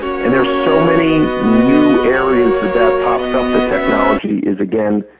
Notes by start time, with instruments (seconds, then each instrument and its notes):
0.00 cello A#3, viola C#4, violin F#4 C#5
1.06 cello B3, viola B3, violin D#5
2.12 viola F#3, cello A#3, violin C#5
3.15 cello B3, viola B3, violin D#5
3.70 viola C#4, violin E5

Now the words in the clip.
And there's so many new areas that that pops up that technology is again